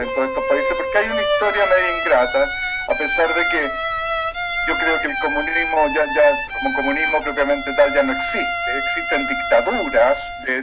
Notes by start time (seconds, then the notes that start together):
0.02 C5
1.08 D5
1.42 E5
2.17 F#5
2.89 G5
3.24 F5
3.61 E5
4.33 F5
5.07 G5
5.76 A5
6.49 G5
7.21 F5